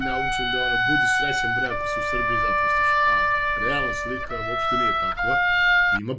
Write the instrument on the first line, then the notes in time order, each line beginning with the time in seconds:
oboe
0.00 F#5
1.69 D5
4.29 E5
5.16 F5